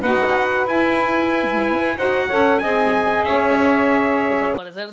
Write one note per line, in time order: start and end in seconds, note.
0.00 0.66 D#4
0.00 0.66 F#4
0.00 1.96 B4
0.00 0.67 F#5
0.66 1.96 E4
0.66 1.98 G#5
1.97 2.30 D#4
1.97 2.30 F#4
1.97 2.26 C5
1.97 2.58 F#5
2.26 2.62 C#4
2.26 2.62 A4
2.26 2.58 C#5
2.58 3.24 C4
2.58 4.57 G#4
2.58 3.26 D#5
2.58 3.24 G#5
3.24 4.54 C#4
3.24 4.57 C#5
3.24 4.55 E5